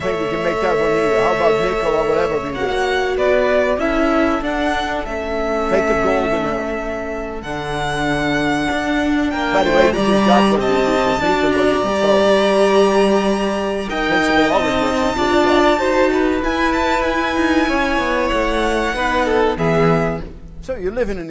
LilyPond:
<<
  \new Staff \with { instrumentName = "violin" } { \time 4/4 \tempo 4 = 95 e''1 | fis''4 d''4 e''4 fis''4 | e''2.~ e''8. fis''16~ | fis''2~ fis''8. g''4 ais''16~ |
ais''8. a''4. ais''4.~ ais''16~ | ais''2 g''4 a''4~ | a''2 gis''8 a''8 gis''4~ | gis''4 fis''2 e''4 | }
  \new Staff \with { instrumentName = "violin" } { \time 4/4 cis''1~ | cis''4 b'4 a'2~ | a'1~ | a'2~ a'8. ais'8 c''8 d''16~ |
d''8. dis''4 d''2~ d''16~ | d''2 dis''2 | d''4 c''8 b'2~ b'8 | cis''2 b'8 a'8 gis'4 | }
  \new Staff \with { instrumentName = "viola" } { \time 4/4 a'1 | fis'2 e'4 d'4 | cis'2.~ cis'8. d'16~ | d'2.~ d'8. g'16~ |
g'4.~ g'16 fis'4 g'4~ g'16~ | g'2 ais'4 dis'4 | f'4 fis'4 e'2~ | e'2 dis'4 b4 | }
  \new Staff \with { instrumentName = "cello" } { \time 4/4 a1 | ais4 b4 cis'4 d'4 | a2.~ a8. d16~ | d4.~ d16 d'4 ais8 a8 g16~ |
g8. c'4 d'4 g4~ g16~ | g2 dis'4 c'4 | d'4 dis'4 e'4. dis'8 | cis'8 b8 a4 b4 e4 | }
>>